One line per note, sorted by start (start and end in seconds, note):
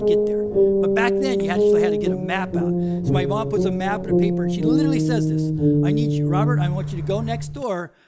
0.00 0.51 G#3
0.53 1.53 G3
1.53 2.03 G#3
2.03 2.52 F#3
2.52 3.03 F3
3.06 3.55 C#3
3.55 4.06 F#3
4.10 4.58 F3
4.58 5.57 D#3
5.57 6.59 D3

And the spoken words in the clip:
get there. But back then, you actually had to get a map out. So my mom puts a map in a paper, and she literally says this: "I need you, Robert. I want you to go next door.